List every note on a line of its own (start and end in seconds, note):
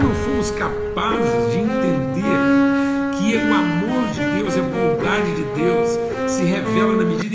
0.00 1.11 G#3
1.13 1.65 A#3
1.65 2.21 C4
2.21 3.32 C#4
3.34 3.88 D4
3.88 4.15 D#4
4.16 4.44 D4
4.45 4.72 C4
4.72 5.00 A#3
5.02 5.57 G#3
5.57 6.12 A#3
6.13 6.64 C4
6.64 7.20 A3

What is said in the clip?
não formos capazes de entender que o amor de Deus, a bondade de Deus se revela na medida